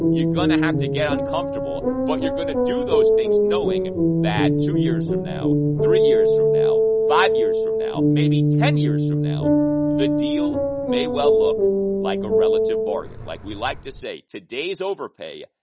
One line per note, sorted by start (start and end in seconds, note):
0.00 0.36 E3
0.37 0.72 D#3
0.72 1.08 C#3
1.08 1.81 C#4
1.83 2.19 C4
2.20 2.53 C#4
2.53 2.89 B3
2.90 3.23 A3
3.23 3.59 G#3
3.63 3.95 F#3
3.95 4.31 E3
4.36 4.71 D3
4.71 5.07 E3
5.08 5.41 F#3
5.41 5.77 D3
5.77 7.94 A3
7.94 9.39 D3
9.42 10.50 D4
10.52 10.87 C#4
10.87 11.22 B3
11.22 11.57 A3
11.57 12.29 G3
12.29 13.01 A3